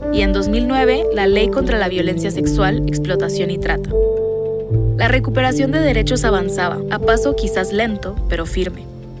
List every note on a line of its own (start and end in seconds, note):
0.00 0.78 D4
0.78 1.17 A3
1.18 1.57 G3
1.58 1.94 F#3
1.94 2.33 E3
2.34 3.10 D3
3.10 3.87 G3
3.90 4.68 A3
4.69 5.47 A2
5.47 6.22 D3
6.22 6.99 G3
6.99 7.76 A3